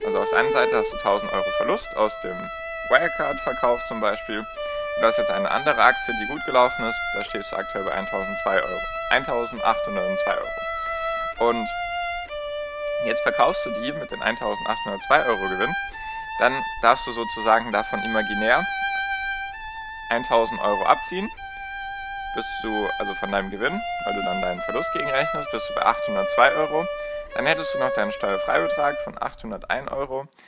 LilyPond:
\new Staff \with { instrumentName = "violin" } { \time 4/4 \tempo 4 = 66 a'4 d''4 e''2~ | e''4 d''4 g''4 f''4 | e''2~ e''8 d''4 e''8~ | e''8 f''4 d''2 ais''8~ |
ais''8 g''4 a''4 ais''4 g''8~ | g''4. a''2 g''8~ | g''2 f''4 e''4 | d''2 cis''4 d''4 | }